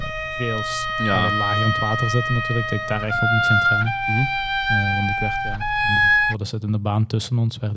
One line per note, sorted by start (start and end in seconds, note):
0.00 3.06 D#5
3.08 3.85 F5
3.85 5.58 G5
5.60 6.35 G#5